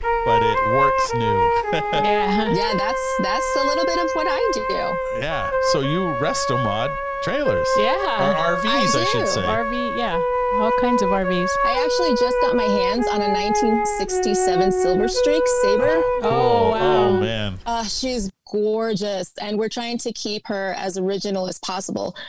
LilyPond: \new Staff \with { instrumentName = "flute" } { \time 4/4 \tempo 4 = 111 ais'4 c''4 ais'4 gis'4~ | gis'8 ais'8 c''2.~ | c''4.~ c''16 cis''8 c''8 cis''4~ cis''16~ | cis''4.~ cis''16 c''4 cis''4~ cis''16~ |
cis''2~ cis''8. b'4~ b'16~ | b'8. cis''4 b'2~ b'16 | gis'2 fis'2 | b'2 ais'4 fis'4 | }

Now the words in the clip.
but it works new. Yeah. Yeah, that's that's a little bit of what I do. yeah. So you Resto Mod trailers, Yeah. or RVs, I, I should say. RV, yeah. All kinds of RVs. I actually just got my hands on a 1967 Silver Streak Sabre. Oh, wow. Oh man. Uh, she's gorgeous, and we're trying to keep her as original as possible.